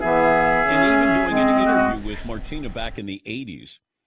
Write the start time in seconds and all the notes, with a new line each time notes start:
0.00 E3 B3 G#4 E5
0.63 C#3 C#4
1.28 G#3 C4 D#5
1.65 F#4